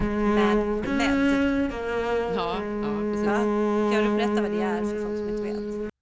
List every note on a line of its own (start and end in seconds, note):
0.00 0.83 G#3
0.86 1.69 C#4
1.69 2.52 A#3
2.52 5.90 G#3